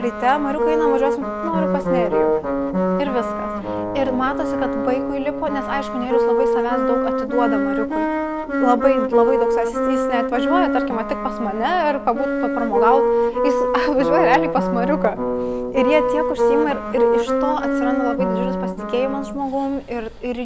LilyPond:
\new Staff \with { instrumentName = "bassoon" } { \time 4/4 \tempo 4 = 99 gis4 ais4 gis8 fis8 f8 dis8 | cis8 fis8 gis4 gis,4 cis4~ | cis4 gis4 ais4 c'4 | cis'4 dis'4 cis'8 c'8 ais4 |
c'4 cis'4 gis2 | cis'4 ais4 b4 e4 | fis4 b,4 b4 ais8 gis8 | ais8 c'8 cis'4 fis4 gis4 | }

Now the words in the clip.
ryte, Mariukai eina, važiuosim, noriu pas Nerijų. Ir viskas. Ir matosi, kad vaikui lipo, nes aišku, Nerijus labai savęs daug atiduoda Mariukui. Labai, labai daug savęs. Jis, jis net važiuoja, tarkim, tik pas mane ir pabūt, papramogaut. Jis važiuoja realiai pas Mariuką. Ir jie tiek užsima ir, ir iš to atsiranda labai didžiulis pasitikėjimas žmogum ir, ir